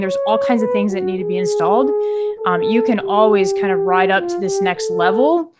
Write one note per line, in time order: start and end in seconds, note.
0.00 0.56 C#5
0.56 0.86 B4
0.88 1.17 F#4
1.17 2.36 G#4
2.37 2.96 A4
2.98 4.15 G4
4.15 4.42 F4
4.42 4.72 G4
4.75 5.34 A4